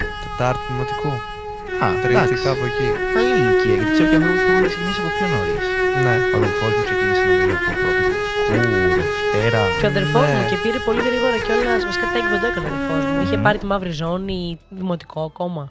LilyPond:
\new Staff \with { instrumentName = "cello" } { \time 4/4 \tempo 4 = 142 gis'1 | fis'2 gis'4 fis'4~ | fis'4 dis'4 fis'4 gis'4~ | gis'4~ gis'16 fis'2 gis'8.~ |
gis'16 fis'4. f'8 fis'4 gis'8.~ | gis'16 fis'4 gis'4 ais'4 gis'8.~ | gis'2 ais'4 gis'8 fis'8 | f'2 cis'2 | }